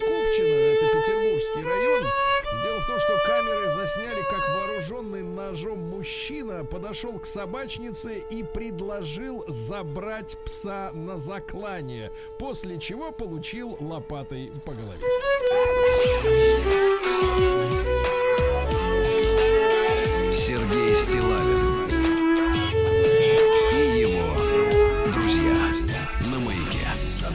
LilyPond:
\new Staff \with { instrumentName = "violin" } { \time 4/4 \tempo 4 = 74 a'2 b'8 cis''8 d''4~ | d''4 cis''4 a'2~ | a'1~ | a'1~ |
a'2~ a'8 b'16 cis''16 b'4 | a'8 g'8 fis'4 b'4 a'4~ | a'4. gis'8 fis'4 e'4 | a'2 gis'4 e'4 | }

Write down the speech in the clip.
Купчино, это Петербургский район. Дело в том, что камеры засняли, как вооруженный ножом мужчина подошел к собачнице и предложил забрать пса на заклание, после чего получил лопатой по голове. Сергей Стилавин и его друзья на маяке.